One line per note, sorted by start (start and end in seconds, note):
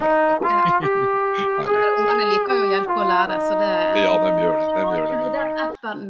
0.00 0.40 D#4
0.43 0.82 F4
0.82 1.64 G4
1.66 2.48 G#4
2.48 2.87 G4
2.87 3.27 F4
3.27 5.74 D#4